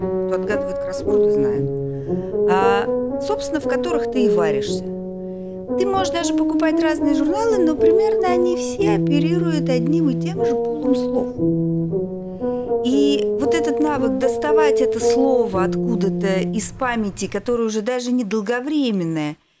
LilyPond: \new Staff \with { instrumentName = "tuba" } { \time 4/4 \tempo 4 = 116 fis4 cis'4 gis4 cis4 | fis8 gis8 ais8 b8 cis'4 b8 ais8 | gis4 fis2 b8 cis'8 | dis'4 e'8 dis'8 cis'8 b8 a4 |
b4 e2. | ais4 b4 e4 fis4 | b8 ais8 gis4 ais4 c'8 ais8 | a4 ais4 f2 | }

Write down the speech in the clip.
кто отгадывает кроссворды, знает, а, собственно, в которых ты и варишься. Ты можешь даже покупать разные журналы, но примерно они все оперируют одним и тем же пулом слов. И вот этот навык доставать это слово откуда-то из памяти, которое уже даже не долговременное,